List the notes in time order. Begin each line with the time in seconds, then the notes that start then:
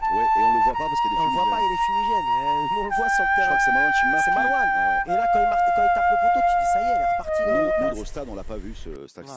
0.00 A5
0.73 A#5
2.89 G5
5.07 F5
7.23 D#5